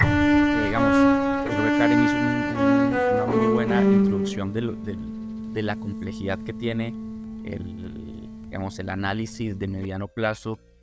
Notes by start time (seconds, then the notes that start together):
0.02 D4
0.73 C#4
1.47 D4
2.55 C#4
2.91 B3
3.31 A3
3.67 G3
4.39 A3